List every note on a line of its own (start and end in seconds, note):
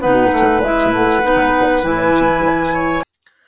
0.00 0.30 B3
0.00 0.62 D#4
0.00 2.73 B4
0.00 0.61 F#5
0.32 0.62 A3
0.62 0.92 G#3
0.62 1.22 E4
0.62 0.92 E5
0.92 1.22 A3
0.92 1.83 F#5
1.22 1.82 B3
1.22 1.82 D#4
1.82 3.03 E3
1.82 3.03 E4
1.82 3.03 G#5
2.73 3.03 C#5